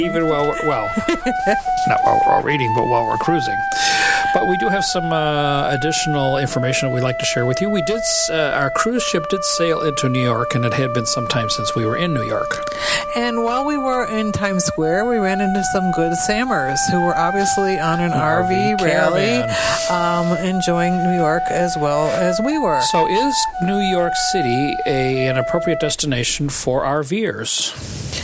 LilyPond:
\new Staff \with { instrumentName = "flute" } { \time 4/4 \tempo 4 = 74 e''4. fis''16 g''16 fis''8 g''8 a''4 | g''2 fis''2 | e''2. d''4~ | d''1~ |
d''2~ d''16 fis''4.~ fis''16~ | fis''16 g''2 fis''4 e''8.~ | e''4~ e''16 fis''4.~ fis''16 e''8. a''16~ | a''4 fis''2 e''4 | }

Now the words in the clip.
even while we're, well, not while we're all reading, but while we're cruising. But we do have some uh, additional information that we'd like to share with you. We did, uh, our cruise ship did sail into New York, and it had been some time since we were in New York. And while we were in Times Square, we ran into some good Sammers who were obviously on an, RV, RV rally, um, enjoying New York as well as we were. So, is New York City a, an appropriate destination for RVers?